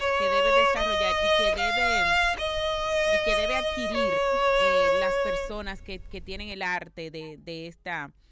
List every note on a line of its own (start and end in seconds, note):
0.00 0.76 C#5
0.76 1.55 D#5
1.57 2.36 F5
2.38 3.94 D#5
3.94 5.52 C#5